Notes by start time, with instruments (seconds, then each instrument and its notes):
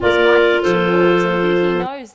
0.00 tuba A#3, clarinet F4 A#4 D5
0.62 tuba F3, clarinet A4 C5